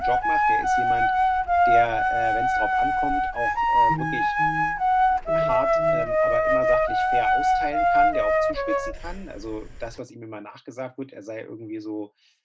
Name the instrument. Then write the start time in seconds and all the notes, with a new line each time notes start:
flute
0.00 F#5
0.21 G#5
0.61 F#5
1.45 F5
1.89 F#5
3.33 G#5
3.54 A#5
3.98 G#5
4.77 F#5
5.25 E5
6.06 D#5
6.86 F#5
7.71 F5
8.12 D#5
8.54 C#5